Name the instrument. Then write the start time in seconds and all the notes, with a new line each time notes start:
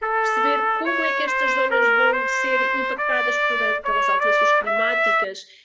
trumpet
0.01 A4
0.85 C#5
1.27 C5
1.70 A#4
2.12 C5
2.97 D5
3.83 C#5
4.20 D5
4.65 E5